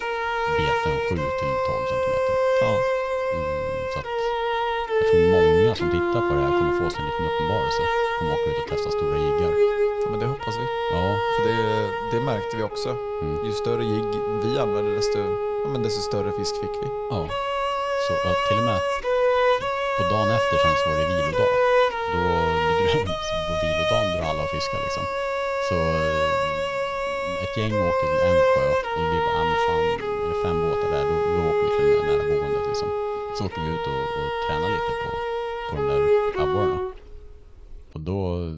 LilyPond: \new Staff \with { instrumentName = "violin" } { \time 4/4 \tempo 4 = 52 ais'4 c''2~ c''8 ais'8~ | ais'16 a'8. f'4 ais'4. gis'8~ | gis'4 ais'2 gis'4~ | gis'2. cis''4~ |
cis''8 b'8 cis''4. b'8 ais'4 | dis''4 cis''2. | c''4 ais'4 gis'2~ | gis'4 ais'2 gis'8 fis'8 | }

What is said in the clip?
beten 7 till 12 centimeter. Ja, Eh, Så att jag tror många som tittar på det här kommer få sig en liten uppenbarelse och kommer åka ut och testa stora jiggar. Ja, men det hoppas vi. Ja, För det, det märkte vi också. Mm. Ju större jigg vi använde, desto, ja, men desto större fisk fick vi. Ja, så ja, till och med på dagen efter sen så var det vilodag. Och då, på vilodagen drar alla och fiskar liksom. Så eh, ett gäng åkte till en sjö och vi bara, ah, men fan, är det fem båtar där, då, då åker vi till det där nära boendet liksom. Så åker vi ut och, och tränar lite på, på de där abborrarna. Och då